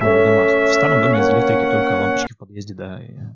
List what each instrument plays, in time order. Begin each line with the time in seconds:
0.00 tuba A3, trombone C#4, horn C#5, trumpet E5
1.13 tuba A#3, trumpet F#5